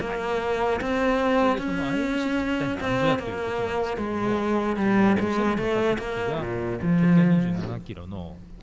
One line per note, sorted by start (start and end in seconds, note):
0.00 0.80 A#3
0.80 1.57 C4
1.57 2.77 C#4
2.80 3.19 C4
3.19 3.97 A#3
3.97 4.76 G#3
4.76 5.16 G3
5.19 5.57 G#3
5.57 5.97 A3
5.98 6.38 A#3
6.39 6.79 A#2
6.81 7.61 F3